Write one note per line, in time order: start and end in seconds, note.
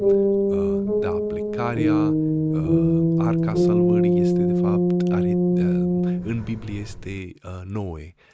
0.00 0.86 G3
0.86 1.74 G#3
1.75 2.64 D#3
2.64 3.53 E3
3.53 6.18 F3